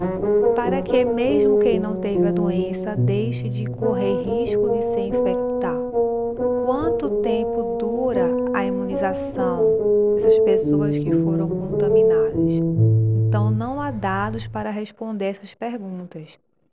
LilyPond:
\new Staff \with { instrumentName = "tuba" } { \time 4/4 \tempo 4 = 141 fis8 gis8 ais8 fis8 b8 ais8 gis4 | fis4 f4 fis4 b,4~ | b,4 b4 ais8 gis8 ais4 | b2 ais4 b4 |
ais8 gis8 ais2 b4~ | b4 cis'4 b8 a8 gis4 | a4 d4 e4 fis8 gis8 | a4 e4 a,2 | }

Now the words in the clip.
Para que, mesmo quem não teve a doença, deixe de correr risco de se infectar? Quanto tempo dura a imunização dessas pessoas que foram contaminadas? Então, não há dados para responder essas perguntas,